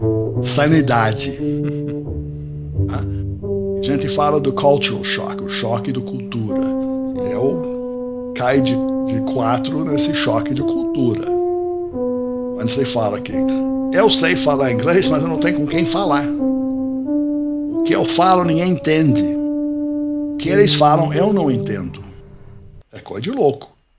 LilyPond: \new Staff \with { instrumentName = "tuba" } { \time 4/4 \tempo 4 = 88 a,8 b,8 cis4 d4 d,4 | g,4 g2.~ | g4. c'4 b4.~ | b8 c'2 d'4 e'8~ |
e'8 f'4 b2 c'8~ | c'4. b8 c'8 d'8 e'8 d'8 | c'4 d'4 e'4 cis'4 | d'2 d4 g4 | }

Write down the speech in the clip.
sanidade. tá? A gente fala do cultural shock, o choque de cultura. Sim. Eu caio de, de quatro nesse choque de cultura. Quando você fala que eu sei falar inglês, mas eu não tenho com quem falar. O que eu falo ninguém entende. O que eles falam eu não entendo. É coisa de louco.